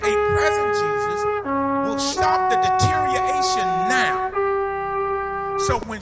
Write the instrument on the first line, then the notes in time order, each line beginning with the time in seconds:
trombone
0.02 G#4
1.44 C#4
2.16 F#4
4.32 G4